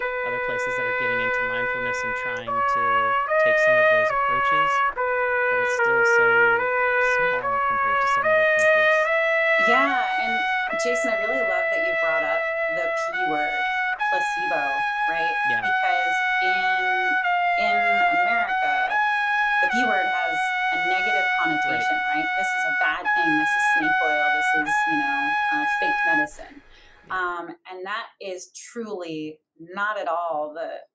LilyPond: \new Staff \with { instrumentName = "trumpet" } { \time 4/4 \tempo 4 = 73 b'2. cis''4 | dis''4 cis''4 b'4 ais'4 | b'4 cis''4 dis''4 e''4 | fis''4 e''2. |
fis''4 gis''2 fis''4~ | fis''4 f''4. fis''8 gis''4 | fis''1 | gis''4 fis''4 gis''2 | }